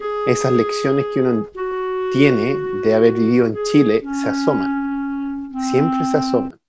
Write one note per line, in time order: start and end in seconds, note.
0.00 1.49 G#4
1.54 3.52 F#4
3.52 4.01 G#4
4.01 5.50 C#4
5.50 6.50 C4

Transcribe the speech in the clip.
esas lecciones que uno tiene de haber vivido en Chile se asoman, siempre se asoman.